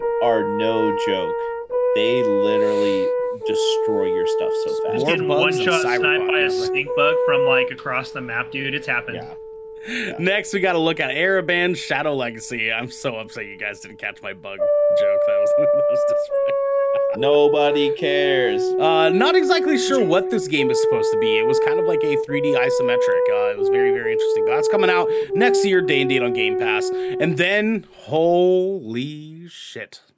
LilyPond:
\new Staff \with { instrumentName = "horn" } { \time 4/4 \tempo 4 = 70 ais'2 b'2 | a'2 fis'2 | b'4 a'2.~ | a'1~ |
a'4 d''2 cis''4 | a'4 fis'2. | a'2 b'4. g'8 | a'4. g'8 fis'2 | }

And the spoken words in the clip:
are no joke. They literally destroy your stuff so fast. Just More getting bugs one than shot Cyberpunk, sniped by a stink bug from like across the map, dude. It's happened. Yeah, Next, we got to look at Ereban Shadow Legacy. I'm so upset you guys didn't catch my bug joke. That was that was disappointing. nobody cares. Uh, not exactly sure what this game is supposed to be. It was kind of like a 3D isometric. Uh, it was very, very interesting. But that's coming out next year, day and date on Game Pass. And then, holy shit,